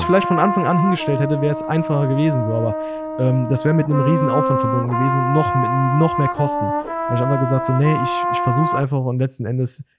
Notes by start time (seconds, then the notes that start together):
0.00 F4
0.97 D#4
3.89 C4
4.91 F4
6.35 D4
6.86 E4
7.83 F4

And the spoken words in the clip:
ich vielleicht von Anfang an hingestellt hätte, wäre es einfacher gewesen, so, aber ähm, das wäre mit einem riesen Aufwand verbunden gewesen und noch mit noch mehr Kosten. Da habe ich einfach gesagt, so, nee, ich, ich versuche es einfach und letzten Endes